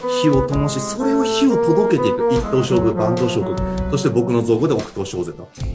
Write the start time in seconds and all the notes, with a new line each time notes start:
0.00 B3
0.49 G#3
0.99 A3
1.48 A#3
1.95 B3
2.17 A#3
2.43 G#3
2.69 F#3
2.93 F3
3.39 F#3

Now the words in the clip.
火を灯し、それを火を届けていく。一等将軍、万等将軍、そして僕の造語で奥等将勢と。